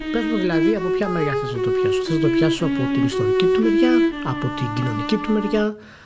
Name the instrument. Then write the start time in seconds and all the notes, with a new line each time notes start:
viola
0.00 D#4
0.50 E4
0.76 F#4
1.03 G#4
1.54 F#4
2.06 E4
2.59 C#4
3.11 F#4
3.62 E4
4.11 D4